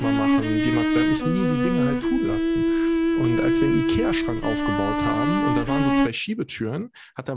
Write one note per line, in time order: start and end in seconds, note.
0.00 0.41 C#4
0.42 1.19 D#4
1.19 2.00 B3
2.02 4.42 E4
4.42 5.64 D4
5.67 6.07 C#4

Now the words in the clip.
mal machen, geh mal, er hat mich nie die Dinge halt tun lassen. Und als wir einen Ikea-Schrank aufgebaut haben und da waren so zwei Schiebetüren, hat er